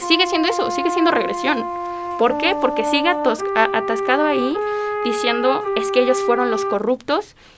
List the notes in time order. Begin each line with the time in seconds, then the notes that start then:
0.00 F4
2.26 D4
3.38 G4
4.53 G#4
5.63 G4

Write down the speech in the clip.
sigue siendo eso, sigue siendo regresión. ¿Por qué? Porque sigue atascado ahí diciendo es que ellos fueron los corruptos